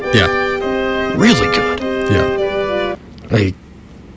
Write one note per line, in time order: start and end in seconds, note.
0.00 0.62 B3
0.00 1.18 G4
0.00 0.59 D5
0.00 0.60 G5
0.60 1.21 C4
0.60 1.19 C5
0.60 1.19 D#5
1.19 1.78 B3
1.19 1.80 G#4
1.19 1.78 D5
1.19 1.77 F5
1.78 2.36 C4
1.78 2.68 G4
1.78 2.39 C5
1.78 2.37 D#5
2.37 2.95 G3
2.37 2.95 B4
2.37 2.95 D5
2.68 2.95 F4